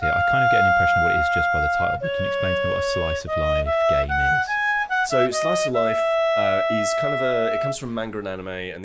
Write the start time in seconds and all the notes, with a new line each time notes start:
0.00 F5
2.00 C#5
3.26 D#5
3.65 E5
4.07 F#5
4.46 G#5
4.88 F#5
5.09 E5
5.30 D#5
5.73 E5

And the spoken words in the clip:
here, I kind of get an impression of what it is just by the title, but can you explain to me what a slice of life game is? So Slice of Life uh, is kind of a. It comes from manga and anime, and